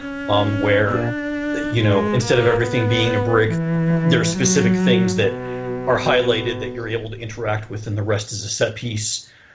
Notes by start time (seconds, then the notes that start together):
0.00 C#4
0.92 D4
1.78 G#3
2.20 A#3
2.60 B3
3.48 E3
4.34 F#3
5.19 B2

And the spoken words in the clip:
um, where yeah. you know instead of everything being a brick, there are specific things that are highlighted that you're able to interact with, and the rest is a set piece.